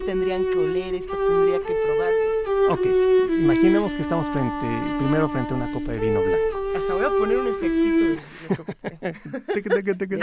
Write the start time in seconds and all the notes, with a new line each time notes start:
0.00 F#4
1.08 G4
1.65 A4
2.45 G4
2.74 F#4
3.28 E4
3.83 D4
5.98 A4
6.52 G4
7.61 E4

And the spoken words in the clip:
tendrían que oler, esto tendría que probarlo. Ok, imaginemos que estamos frente, primero frente a una copa de vino blanco. Hasta voy a poner un efectito de...